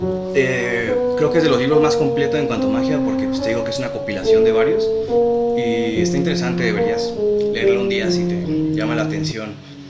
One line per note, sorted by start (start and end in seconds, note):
0.00 0.84 F#3
0.86 1.69 B3
1.69 2.54 A#3
2.55 3.38 C4
3.38 4.22 C#4
4.23 5.07 A3
5.08 5.92 A#3
5.95 6.76 F3
6.76 7.16 A#3
7.16 7.58 G#3
7.61 8.02 G3
8.02 8.44 F3
8.44 9.29 D#3